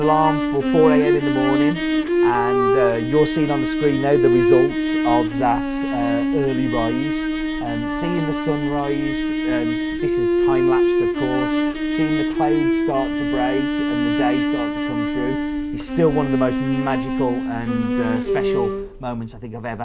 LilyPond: \new Staff \with { instrumentName = "viola" } { \time 4/4 \tempo 4 = 102 d'4 c'8. f'16 d'4 dis'8 f'8 | g'4 dis'2 f'4 | dis'4 cis'2 dis'4~ | dis'4 d'2 dis'4~ |
dis'4 f'2 d'4 | dis'4 e'4 d'2~ | d'2. c'4~ | c'2 b4 g4 | }